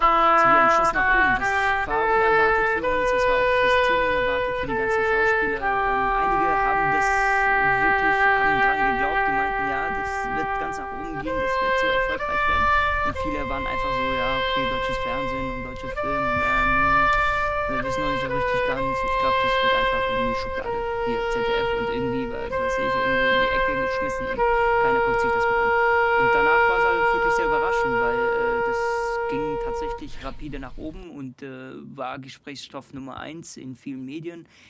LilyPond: \new Staff \with { instrumentName = "oboe" } { \time 4/4 \tempo 4 = 64 e'4 fis'8 g'8 a'4 b'4~ | b'4 a'4 g'2~ | g'1 | c''4 d''4 c''2~ |
c''4 d''2 c''8 b'8 | c''2 ais'2 | c''2 ais'2~ | ais'1 | }